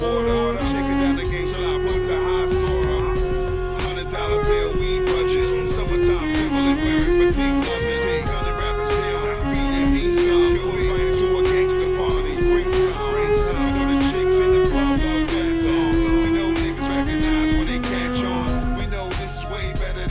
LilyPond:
\new Staff \with { instrumentName = "viola" } { \time 4/4 \tempo 4 = 102 ais4 cis'4 fis'2~ | fis'2. gis'4 | fis'2 f'8 dis'8 cis'8 dis'8 | f'8 cis'8 ais'4 gis'2 |
cis'4 f'4 fis'2~ | fis'4 f'8 fis'8 gis'4 cis'4 | fis'4 cis'8 dis'8 e'2~ | e'8 cis'8 dis'4 b2 | }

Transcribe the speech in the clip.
Water. Shaking down the game till I put the high score up. Hundred dollar bill, weed budget. Summertime Timberland wearing fatigue loving. Gunning rappers down, beat it mean some. You invited to a gangster party, bring some. Bring some. We know the chicks in the club love fat songs. We know niggas recognize when they catch on. We know this is way better